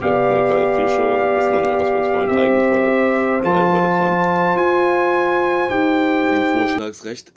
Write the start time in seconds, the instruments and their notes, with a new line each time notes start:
0.00 tuba B3, trombone G4, horn D5, trumpet F5
2.27 tuba C4, horn C5, trumpet E5
3.42 tuba F3, trombone F4, trumpet A5
4.55 tuba F4, trumpet G#5
5.69 tuba D#4, trombone G4, trumpet G5